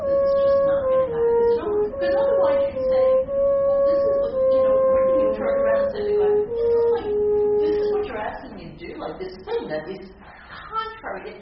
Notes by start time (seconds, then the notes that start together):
0.00 C#5
0.81 C5
1.07 A#4
1.62 G#4
1.90 C#5
2.73 C5
3.25 C#5
4.31 C5
5.38 C#5
5.93 G#4
6.47 A#4
7.01 G#4